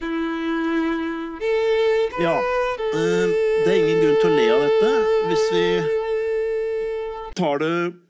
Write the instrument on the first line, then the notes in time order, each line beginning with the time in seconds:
violin
0.01 E4
1.40 A4
2.11 B4
2.77 A4